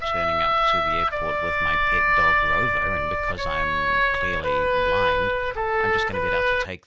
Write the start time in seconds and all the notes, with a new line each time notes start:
0.00 E5
1.11 D5
3.37 C#5
4.43 B4
5.55 A4
6.13 B4